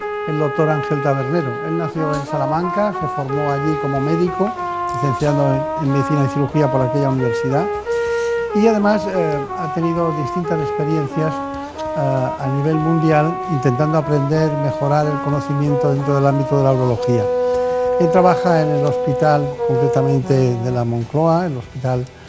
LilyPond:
\new Staff \with { instrumentName = "trombone" } { \time 4/4 \tempo 4 = 92 gis'2. cis'8 dis'8 | f'8 fis'8 gis'4. fis'8 f'4 | dis'4 cis'4 dis'4 ais'8 gis'8 | ais'4 gis'8 dis'8 gis'8 fis'8 f'4 |
gis'4 cis'4 dis'4 cis'8 fis'8~ | fis'4. e'8 dis'4 cis'4 | b8 cis'8 dis'4 b2~ | b2 ais4 fis4 | }